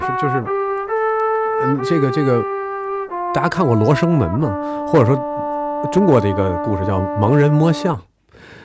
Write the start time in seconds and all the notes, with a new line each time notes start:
0.00 F#4
0.45 G4
0.87 A4
1.78 G4
3.09 F4
3.53 E4
4.39 D4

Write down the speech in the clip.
说就是，嗯，这个这个，大家看过《罗生门》吗？或者说中国的一个故事叫《盲人摸象》。